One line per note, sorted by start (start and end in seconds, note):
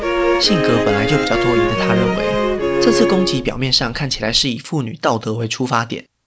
0.00 0.44 A#3
0.00 0.44 F4
0.00 0.43 A#4
0.00 0.44 C#5
0.44 0.87 C4
0.44 0.87 D#4
0.44 1.29 G#4
0.44 0.87 D#5
0.87 1.08 C#4
0.87 1.72 F5
1.08 1.28 C4
1.08 1.30 D#4
1.28 1.49 A#3
1.28 1.73 F4
1.28 1.94 C#5
1.54 1.75 G#3
1.73 2.15 F#3
1.73 2.15 A#4
1.73 2.59 D#5
1.94 2.04 C5
2.04 2.15 A#4
2.15 2.58 G#3
2.15 2.37 G#4
2.15 2.56 C5
2.38 2.59 F#4
2.56 3.43 C#3
2.56 3.45 F4
2.56 3.41 G#4
2.56 3.45 C#5